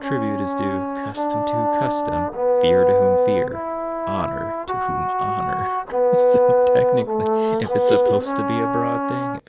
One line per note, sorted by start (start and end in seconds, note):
0.00 1.14 C#4
1.14 2.32 D4
2.34 3.51 B3
3.51 4.67 E4
4.67 5.85 F#4
5.90 7.04 B3
7.04 7.63 A3
7.66 8.24 B3
8.24 9.40 C#4